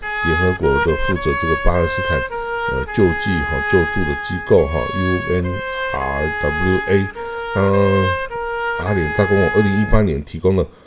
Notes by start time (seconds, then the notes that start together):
0.02 G#4
0.62 A#4
0.87 C5
1.14 C#5
1.73 C5
2.30 A#4
2.86 G#4
4.56 C#5
5.43 C5
5.99 G#4
7.15 A#4
7.71 C5
8.30 A#4
8.84 G#4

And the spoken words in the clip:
联合国的负责这个巴勒斯坦 呃救济哈救助的机构哈，UNRWA，它阿联大公二零一八年提供了